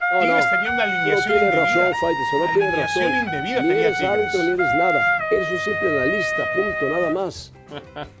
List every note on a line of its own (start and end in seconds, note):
0.00 0.65 F5
0.65 1.28 F#5
1.28 1.92 F5
1.92 2.57 A#5
2.59 3.24 G#5
3.26 4.57 F#5
4.58 5.19 F5
5.19 7.15 D#5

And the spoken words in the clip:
No, Tigres no. tenía una alineación no indebida. razón, Faitelson, no alineación razón. indebida ni tenía eres Tigres. árbitro ni eres nada. Eres un simple analista, punto, nada más.